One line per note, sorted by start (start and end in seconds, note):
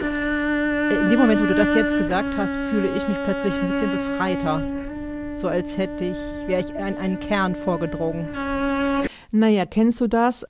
0.00 2.09 D4
2.12 4.88 C#4
4.88 8.34 D4
8.34 9.04 C#4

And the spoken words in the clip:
In dem Moment, wo du das jetzt gesagt hast, fühle ich mich plötzlich ein bisschen befreiter. So als hätte ich, wäre ich in einen Kern vorgedrungen. Naja, kennst du das?